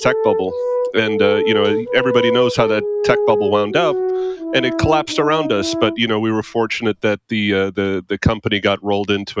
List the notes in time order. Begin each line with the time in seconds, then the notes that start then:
0.00 A4
0.46 B4
0.94 A4
1.85 B4
2.56 A4
2.75 G#4
3.67 F#4
4.36 E4
5.08 D#4
5.54 E4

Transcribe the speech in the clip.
tech bubble. And uh, you know, everybody knows how that tech bubble wound up and it collapsed around us. But you know, we were fortunate that the uh, the the company got rolled into